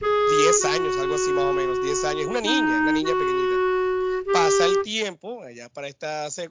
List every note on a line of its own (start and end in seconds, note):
0.01 0.58 G#4
0.58 2.40 F#4
2.43 3.01 D#4
3.01 4.23 F#4
4.25 4.85 G4